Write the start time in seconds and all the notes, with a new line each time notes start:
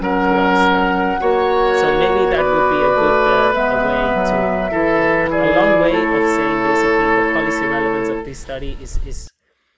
0.00 F#3 C#4 A#4 F#5
1.19 A#3 F#4 C#5
2.35 B3 B4 D5
2.94 A3
3.53 G#3 B3 E5
4.13 F#3
4.71 E3 E4 A4
5.30 G#4 D5
5.88 A3 A4 C#5